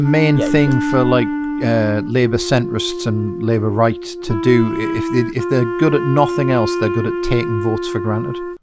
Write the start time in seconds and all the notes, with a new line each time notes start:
0.00 D4
2.13 F4
4.26 E4
5.35 F4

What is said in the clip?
main yeah, thing yeah. for like uh, Labour centrists and Labour right to do. If they if they're good at nothing else, they're good at taking votes for granted.